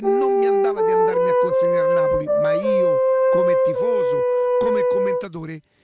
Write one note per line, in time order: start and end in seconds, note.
0.02 0.76 G4
0.76 1.11 A4
1.11 1.49 B4
1.49 2.24 C5
2.26 2.62 D5
2.62 3.74 C5
3.74 5.24 B4